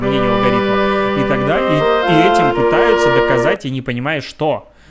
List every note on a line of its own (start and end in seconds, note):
0.00 1.52 G3
0.00 2.02 G4
0.00 1.51 B4
0.00 1.53 D5
1.51 1.77 C4
1.51 2.53 C5
1.51 2.02 D#5
1.79 2.04 A#3
2.02 2.53 A3
2.02 3.55 F4
2.02 2.53 F5
2.53 3.54 A#3
2.53 3.55 A#4
2.53 3.56 D5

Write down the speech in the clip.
мнению алгоритма. И тогда и, и этим пытаются доказать, и не понимая, что.